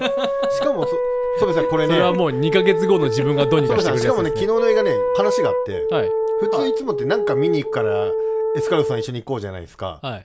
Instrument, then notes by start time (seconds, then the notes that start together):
horn
0.00 C#5
0.75 B4
2.29 A4
4.53 B4
5.70 A4
6.85 G#4
7.62 A4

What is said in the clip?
しかもそそうですねこれね。それはもう2ヶ月後の自分がどうにそうかしてくですね。しかもね昨日の映画ね話があってはい。普通いつもってなんか見に行くからエスカルゴさん一緒に行こうじゃないですか、はい。